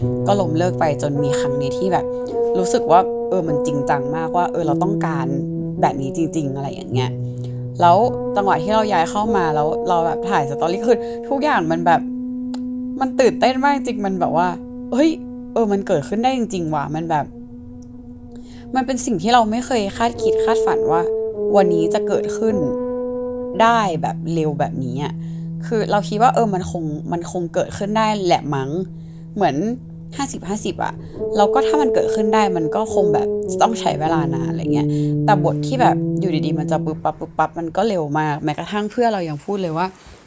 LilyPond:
\new Staff \with { instrumentName = "tuba" } { \time 4/4 \tempo 4 = 52 b,4 b4 ais4 b4 | e4 fis4 b,4 b4 | ais2 b2~ | b1~ |
b4. a4 gis4 b8~ | b8 e2.~ e8~ | e2. a4~ | a8 gis8 fis8 e8 d4 e4 | }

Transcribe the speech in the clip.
ก็ล้มเลิกไปจนมีครั้งนี้ที่แบบรู้สึกว่าเออมันจริงจังมากว่า เออเราต้องการแบบนี้จริง ๆ อะไรอย่างเงี้ยแล้ว จังหวะที่เราย้ายเข้ามาแล้วเราแบบถ่าย story คือทุกอย่างมันแบบ มันตื่นเต้นมากจริงมันแบบว่าเฮ้ยเออ มันเกิดขึ้นได้จริงๆว่ะมันแบบมันเป็นสิ่งที่เราไม่เคยคาดคิดคาดฝันว่าวันนี้จะเกิดขึ้นได้แบบเร็วแบบนี้อะคือเราคิดว่าเออมันคงมันคงเกิดขึ้นได้แหละมั้งเหมือนห้าสิบห้าสิบอะแล้วก็ถ้ามันเกิดขึ้นได้มันก็คงแบบต้องใช้เวลานานอะไรเงี้ยแต่บทที่แบบอยู่ดีๆ มันจะปุ๊บปั๊บปุ๊บปั๊บมันก็เร็วมาก แม้กระทั่งเพื่อนเรายังพูดเลยว่า